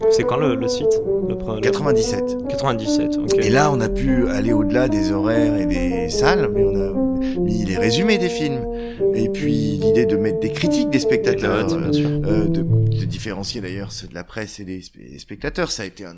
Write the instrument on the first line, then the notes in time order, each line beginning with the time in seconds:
tuba
0.00 A3
0.21 B3
0.40 C4
0.60 B3
0.80 A3
1.05 G3
1.20 F#3
1.60 G3
1.83 A3
2.03 B3
2.44 C#4
2.84 D4
3.26 G3
4.07 C4
4.47 D4
4.88 D#4
5.33 D4
5.74 C4
5.90 A#3
6.12 G#3
6.53 G3
6.94 C4
7.35 F3
7.73 A#3
8.98 G3
9.39 D3
9.80 A3
10.62 D4
11.02 A3
11.22 G3
11.42 F#3
11.63 E3
11.84 D3
12.27 E3
12.67 A2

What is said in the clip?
C'est quand le, le site le, le- 97. 97, ok. Et là, on a pu aller au-delà des horaires et des salles, mais on a mis les résumés des films. Et puis l'idée de mettre des critiques des Des spectateurs, notes, bien sûr. euh, de, de différencier d'ailleurs ceux de la presse et des des spectateurs, ça a été un